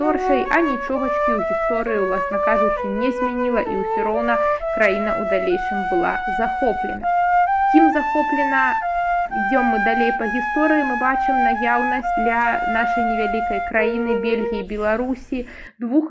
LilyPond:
\new Staff \with { instrumentName = "flute" } { \time 4/4 \tempo 4 = 131 fis'4 cis''4 d''4 e''4 | cis''4 d''4 b'2 | a'4 d''4 e''2 | fis''2.~ fis''16 f''8.~ |
f''16 g''4 a''2 f''8.~ | f''16 g''2 gis''4.~ gis''16~ | gis''16 g''4 gis''4 f''4.~ f''16~ | f''2 ais'2 | }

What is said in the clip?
Оршай, а нічогачкі ў гісторыі, уласна кажучы, не змяніла і ўсё роўна краіна ў далейшым была захоплена. Кім захоплена Ідём мы далей па гісторыі. Мы бачым наяўнасць для нашай невялікай краіны бельгіі беларусі двух